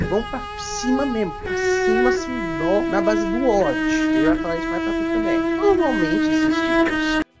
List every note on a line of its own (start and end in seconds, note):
0.02 1.46 G#4
1.46 2.16 F#4
2.16 3.60 E4
3.62 4.34 D#4
4.35 5.78 E4
5.78 6.51 D#4
6.51 6.87 E4
6.89 7.22 D#4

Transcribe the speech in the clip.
vão para cima mesmo, para cima sem dó, na base do ódio. Gente vai falar isso mais pra frente também. Normalmente esses tipos